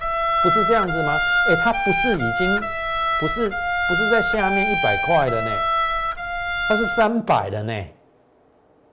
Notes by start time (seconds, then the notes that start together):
0.00 E5
0.87 F5
1.72 G5
2.19 F5
2.60 E5
3.50 F5
4.37 G5
5.26 E5
6.16 F5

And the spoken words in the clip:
不是这样子吗？哎，它不是已经不是不是在下面一百块的呢？它是三百的呢？